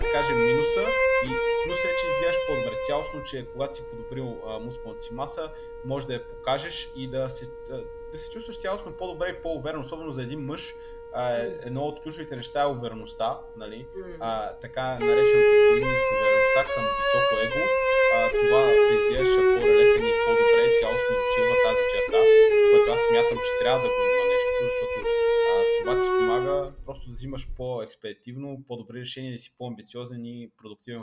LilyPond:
\new Staff \with { instrumentName = "violin" } { \time 4/4 \tempo 4 = 72 ais'4 c''8 ais'8 c''2 | ais'1~ | ais'1~ | ais'1~ |
ais'2 gis'4 c''4 | cis''4 c''4 gis'4 fis'8 gis'8 | ais'4 b'4. a'8 gis'8 ais'8 | b'2 ais'4 fis'4 | }